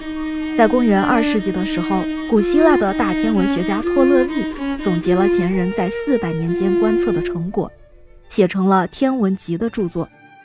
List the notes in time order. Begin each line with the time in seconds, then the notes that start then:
0.00 D#4
0.94 D4
1.39 D#4
2.37 F4
2.87 D#4
3.35 C#4
3.58 D#4
3.82 F4
4.29 D#4
4.57 C#4
4.78 D#4
5.03 F4
5.52 A#4
6.46 F4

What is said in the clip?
在公元二世纪的时候，古希腊的大天文学家托勒密总结了前人在四百年间观测的成果，写成了《天文集》的著作，